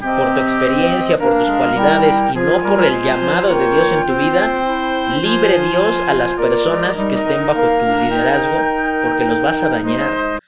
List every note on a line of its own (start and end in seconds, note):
0.00 0.59 C3
0.00 1.17 C4
0.00 1.15 G4
0.00 1.19 D#5
0.62 1.19 C4
1.17 1.46 A#3
1.17 1.74 D4
1.17 2.34 A#4
1.17 1.77 F5
1.46 1.74 G#3
1.74 2.31 G3
1.74 2.32 E4
1.74 2.34 G5
2.34 2.62 F3
2.34 4.63 F4
2.34 2.62 G#4
2.34 3.50 G#5
2.62 2.88 G3
2.62 2.91 A#4
2.88 3.16 G#3
2.88 3.47 C5
3.20 3.47 F3
3.47 4.05 A#3
3.47 4.04 C#5
3.47 5.22 G5
4.07 5.22 C4
4.07 6.37 C5
4.63 5.19 E4
5.19 6.37 F3
5.19 6.93 F4
5.19 6.36 G#5
6.36 6.65 A#3
6.36 9.85 A#4
6.36 6.94 D5
6.66 6.95 G#3
6.94 7.23 G3
6.94 7.81 D#4
6.94 7.52 D#5
7.23 7.51 D#3
7.53 8.06 A#3
7.53 8.10 F5
7.82 8.10 D4
8.06 9.79 D#3
8.06 10.39 D#4
8.06 9.81 G5
9.81 10.39 G#3
9.81 10.39 C5
9.81 10.39 D#5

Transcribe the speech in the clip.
por tu experiencia, por tus cualidades y no por el llamado de Dios en tu vida, libre Dios a las personas que estén bajo tu liderazgo porque los vas a dañar,